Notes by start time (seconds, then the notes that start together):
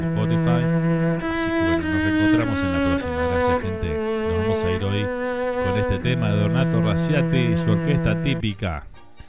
0.00 E3
1.21 E4
1.81 D#4
2.42 C#4
3.01 B3
3.61 A3
4.81 B3
6.02 E3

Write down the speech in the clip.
Spotify. Así que bueno, nos reencontramos en la próxima. Gracias gente. Nos vamos a ir hoy con este tema de Donato Raciati y su orquesta típica.